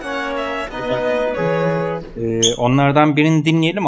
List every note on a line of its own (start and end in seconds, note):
0.00 0.67 A#3
0.00 0.68 C#4
0.00 0.70 C#5
0.00 0.33 F#5
0.37 0.70 E5
0.68 1.34 B3
0.68 1.36 D#4
0.68 2.03 B4
0.68 1.33 D#5
1.33 2.03 E3
1.33 2.02 G#4
1.33 1.99 C#5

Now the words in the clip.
Onlardan birini dinleyelim. Ee, onlardan birini dinleyelim.